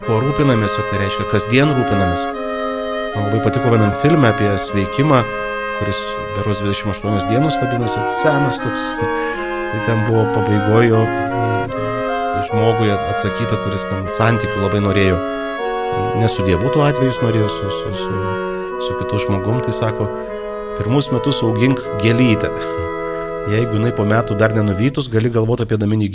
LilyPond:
<<
  \new Staff \with { instrumentName = "flute" } { \time 4/4 \tempo 4 = 77 dis''2 f''4 dis''4 | f''2 dis''2~ | dis''4 f''4 fis''4 gis''4~ | gis''4 fis''4 f''4 dis''8 f''8 |
fis''8 f''8 dis''2 e''4 | fis''4 dis''4 cis''2 | dis''1 | e''1 | }
  \new Staff \with { instrumentName = "oboe" } { \time 4/4 c''2 cis''4 dis''4~ | dis''8 cis''16 c''16 cis''4 c''2~ | c''4 cis''8 c''8 ais'4 dis''8 cis''8 | c''4 ais'4 gis'8 ais'8 c''4 |
cis''2 c''4 cis''4~ | cis''4 b'2 ais'4 | b'1~ | b'1 | }
  \new Staff \with { instrumentName = "clarinet" } { \time 4/4 gis'1~ | gis'1~ | gis'2 fis'8 f'8 dis'4 | f'8 dis'8 cis'8 dis'8 f'8 fis'8 gis'4 |
ais'2 gis'2 | fis'2 gis'4 fis'4~ | fis'2 gis'4 a'8 fis'8 | gis'1 | }
  \new Staff \with { instrumentName = "bassoon" } { \time 4/4 gis2 cis'4 c'4 | cis'4 cis4 gis2~ | gis4 cis'4 dis'8 cis'8 c'8 ais8 | gis4 ais8 c'8 cis'4 c'4 |
ais8 gis8 fis4 gis4 cis'4 | ais4 b4 e4 fis4 | b4 a4 gis4 b4 | e1 | }
>>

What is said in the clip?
kuo rūpinamės, ir tai reiškia kasdien rūpinamės. Man labai patiko vienam filmė apie sveikimą, kuris beros 28 dienos vadinasi, senas toks. Tai ten buvo pabaigojo mm, žmogui atsakyta, kuris ten santykių labai norėjo. Ne su Dievu tuo atveju jis norėjo, su, su, su, su kitu žmogum, tai sako, pirmus metus augink gėlytę. Jeigu jinai po metų dar nenuvytus, gali galvoti apie naminį